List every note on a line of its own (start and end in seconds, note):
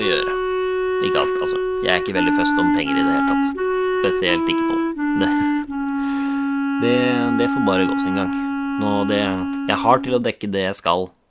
0.00 2.11 F#4
2.13 2.82 D4
2.82 3.53 C#4
3.54 4.24 F#4
4.24 4.94 E4
4.94 5.64 D4
5.67 10.22 C#4